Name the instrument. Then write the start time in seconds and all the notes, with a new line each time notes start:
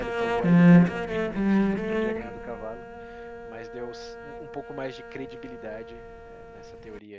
cello
0.01 A#3
0.43 F3
0.87 A#3
1.08 A3
1.35 G3
1.76 A3
2.20 A#3